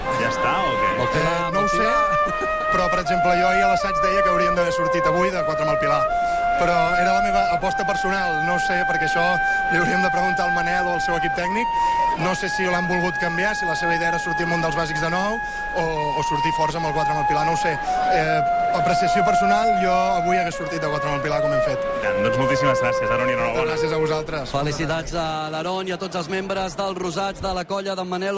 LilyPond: \new Staff \with { instrumentName = "flute" } { \time 4/4 \tempo 4 = 79 c''2 d''4 dis''4 | f''4 d''4 c''4 dis''4 | f''2 g''2~ | g''2. ais''4 |
gis''1~ | gis''4 ais''4 gis''4. fis''8 | f''2. cis''4 | dis''8 cis''8 c''2 ais'4 | }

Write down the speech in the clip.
Ja està o què? Amb el Pilar, Eh, amb no ho sé, però per exemple jo ahir a l'assaig deia que hauríem d'haver sortit avui de 4 amb el Pilar. Però era la meva aposta personal. No ho sé, perquè això li hauríem de preguntar al Manel o al seu equip tècnic. No sé si l'han volgut canviar, si la seva idea era sortir amb un dels bàsics de nou o, o sortir forts amb el 4 amb el Pilar, no ho sé. Eh, apreciació personal, jo avui hagués sortit de 4 amb el Pilar com hem fet. I tant, doncs moltíssimes gràcies, Aaron, i moltes enhorabona. gràcies a vosaltres. Felicitats a l'Aron i a tots els membres dels Rosats de la colla d'en Manel